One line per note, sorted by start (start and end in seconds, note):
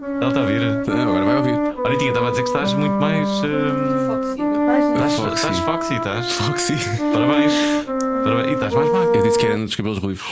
0.00 0.87 C#4
0.87 1.74 D4
1.74 2.60 B3
2.60 3.47 G3
3.50 4.36 C4
4.36 5.20 D4
5.20 6.07 E4
6.09 6.96 F4
6.96 7.83 D4
7.86 8.70 C4
8.70 9.57 A#3